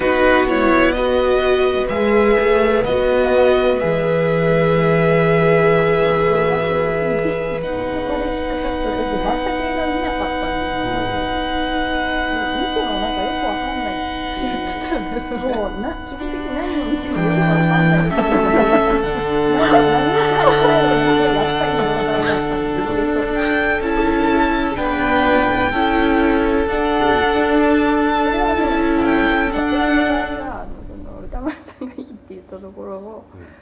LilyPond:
<<
  \new Staff \with { instrumentName = "violin" } { \time 4/4 \tempo 4 = 63 b'8 cis''8 dis''4 e''4 dis''4 | e''1 | fis''1~ | fis''1~ |
fis''2 g''4 e''4 | fis''1~ | fis''8 g''8 a''4 g''2 | fis''4 a''4. g''8 fis''4 | }
  \new Staff \with { instrumentName = "violin" } { \time 4/4 fis'4 b'2.~ | b'1~ | b'1~ | b'1~ |
b'2. a'4~ | a'1~ | a'2 b'4 a'4~ | a'1 | }
  \new Staff \with { instrumentName = "viola" } { \time 4/4 dis'8 e'8 fis'4 gis'4 fis'4 | gis'1 | dis'1~ | dis'1~ |
dis'4 d'2 cis'4 | d'1~ | d'4 e'4 d'4 e'4 | d'2 e'4 d'4 | }
  \new Staff \with { instrumentName = "cello" } { \time 4/4 b2 gis8 a8 b4 | e1 | b1~ | b1~ |
b2 e4 a4 | d1 | d'4 cis'4 b4 cis'4 | d'2 cis'4 d'4 | }
>>